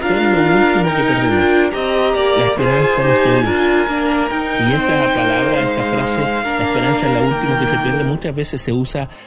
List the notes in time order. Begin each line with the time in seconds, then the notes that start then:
0.00 D4 F4 A#4 F5
0.84 D#4 G5
1.28 D4 F4
1.70 C4 G4 D#5 A#5
2.14 A#3 D5
2.57 F4 G#4 C5 G#5
3.01 D#4 G4
3.44 D4 F4 A#4
3.87 A#3 D4
4.29 D#4 G5
4.71 C4 C5
5.15 A#3
5.56 G#3 F5
6.43 A#3 D4 A#4
7.29 D#3 A#3 G5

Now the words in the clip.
ser lo último que perdemos. La esperanza nuestro Dios. Y esta palabra, esta frase, la esperanza es la última que se pierde, muchas veces se usa